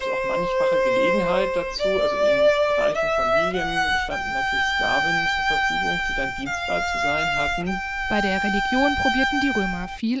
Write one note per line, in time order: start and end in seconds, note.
0.00 1.76 C5
1.78 2.94 D5
2.94 3.53 E5
3.53 4.10 F#5
4.10 6.45 G5
6.45 7.63 F5
7.66 9.98 G5